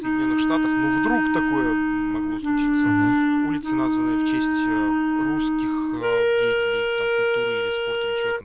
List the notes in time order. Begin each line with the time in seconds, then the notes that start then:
0.00 D#4
2.42 D4
3.61 D#4
6.01 A#4